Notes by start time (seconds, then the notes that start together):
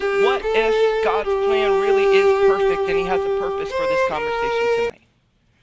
0.00 G4
0.42 A4
1.23 G4
3.70 C5
4.14 A#4